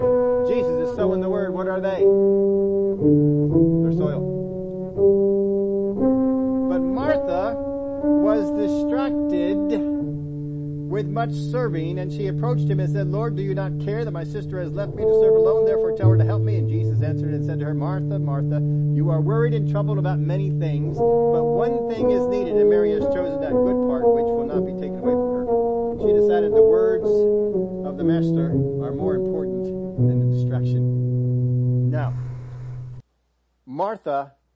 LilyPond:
\new Staff \with { instrumentName = "tuba" } { \time 4/4 \tempo 4 = 60 b4 fis4 g4 d8 e8 | fis4 g4 c'4 cis'4 | d'2 d2~ | d2. a4 |
a,4 d2.~ | d4 ais4 b8 gis8 cis'8 b8 | ais8 fis8 b8 ais8 gis8 a8 gis8 fis8 | e8 cis8 fis4 b,2 | }